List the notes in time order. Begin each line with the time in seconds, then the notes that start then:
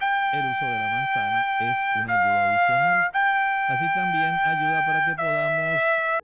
0.00 G5
2.07 F5
3.13 G5
5.17 E5